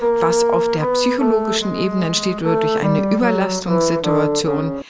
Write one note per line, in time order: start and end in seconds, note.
0.00 0.79 A#3
0.79 1.18 B3
1.18 1.59 A3
1.60 2.41 G#3
2.43 2.81 A3
2.81 3.20 G3
3.20 3.61 F#3
3.65 4.01 E3
4.01 4.42 D3
4.44 4.82 C#3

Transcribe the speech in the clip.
was auf der psychologischen Ebene entsteht oder durch eine Überlastungssituation